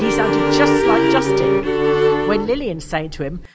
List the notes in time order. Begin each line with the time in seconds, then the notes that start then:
0.00 D3 D4 G4 A#4
0.82 C#3 E4
1.27 G3
1.62 D3 D4 F#4 A4